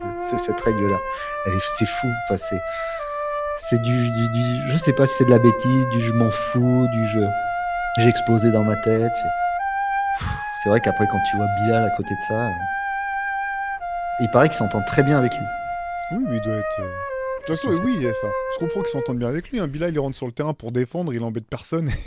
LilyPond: \new Staff \with { instrumentName = "flute" } { \time 4/4 \tempo 4 = 100 f'4 c''4 d''4 f''4 | e''4 d''4 e''2 | c''2 d''4 e''4 | f''2 e''4 f''4 |
g''4 gis''4 g''4 f''4 | gis''4 g''2 f''4~ | f''2. dis''4 | cis''8 c''8 cis''4 c''4 ais'4 | }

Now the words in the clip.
cette règle-là. C'est fou. Enfin, c'est c'est du, du, du, je sais pas si c'est de la bêtise, du je m'en fous, du jeu. J'ai explosé dans ma tête. C'est vrai qu'après, quand tu vois Bilal à côté de ça, il paraît qu'il s'entend très bien avec lui. Oui, oui, il doit être. Euh, de toute façon, oui, enfin, je comprends qu'il s'entende bien avec lui. Hein. Bilal, il rentre sur le terrain pour défendre, il embête personne,